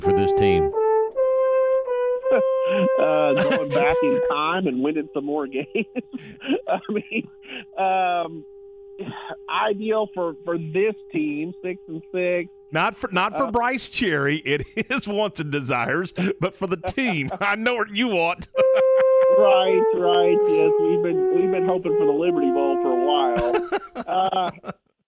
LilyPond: \new Staff \with { instrumentName = "horn" } { \time 4/4 \tempo 4 = 81 g'4 a'8 c''4 b'8 c''4~ | c''4 b'4 g'2~ | g'1~ | g'1~ |
g'1~ | g'1~ | g'4 c''4. a'8 gis'4~ | gis'8 fis'4 gis'8 f'2 | }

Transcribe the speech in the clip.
for this team? uh, going back in time and winning some more games. I mean, um, ideal for for this team, six and six. Not for not for uh, Brice Cherry. It is wants and desires, but for the team, I know what you want. right, right. Yes, we've been we've been hoping for the Liberty Bowl for a while. Uh,